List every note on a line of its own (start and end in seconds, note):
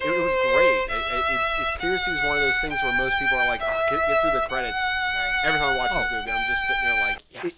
0.00 0.88 C5
0.88 1.77 E5
1.79 2.69 F#5
2.69 3.59 G5
3.60 4.48 E5
4.48 6.26 F#5
6.26 7.16 G5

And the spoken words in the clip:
It, it was great. It, it, it, it seriously is one of those things where most people are like, oh, get, get through the credits. Right. Every time I watch Oh. this movie, I'm just sitting there like, yes.